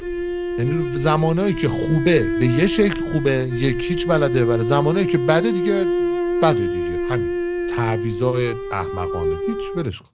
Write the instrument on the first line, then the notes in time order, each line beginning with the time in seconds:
viola
0.00 F4
1.39 E4
3.48 F4
8.44 G4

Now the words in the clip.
یعنی زمانهایی که خوبه به یه شکل خوبه یکیچ بلده بره زمانهایی که بده دیگه بده دیگه. همینه. تعویضای احمقانه. هیچ برش کن.